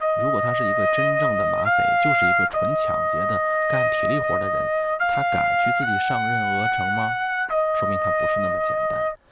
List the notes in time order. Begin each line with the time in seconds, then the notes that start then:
0.00 D#5
1.65 F5
2.53 D#5
4.99 F5
5.82 F#5
7.49 D#5